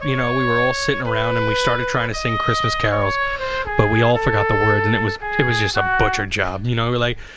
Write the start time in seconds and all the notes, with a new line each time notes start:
0.00 C#5
1.05 B4
2.12 D#5
2.91 C#5
3.39 C5
3.65 G#4
4.14 A4
5.21 G#4
5.74 F#4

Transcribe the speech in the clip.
You know, we were all sitting around and we started trying to sing Christmas carols, but we all forgot the words and it was it was just a butcher job. You know, we were like